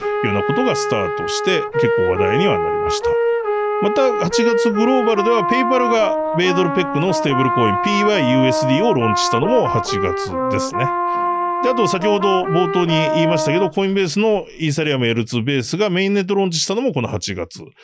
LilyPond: \new Staff \with { instrumentName = "trombone" } { \time 4/4 \tempo 4 = 140 gis'1 | ais'4 gis'2 ais'4 | gis'2 ais'4 gis'4 | f'2 dis'4 cis'4~ |
cis'8 dis'8 f'2 dis'4~ | dis'4 f'4 dis'8 f'8 g'4 | c'4 f'2. | dis'8 f'8 g'4 dis'2 | }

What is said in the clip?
うようなことがスタートして結構話題にはなりました。また8月グローバルではペイパルが米ドルペックのステーブルコイン PYUSD をローンチしたのも8月ですね。で、あと先ほど冒頭に言いましたけど、コインベースのイーサリアム L2 ベースがメインネットローンチしたのもこの8月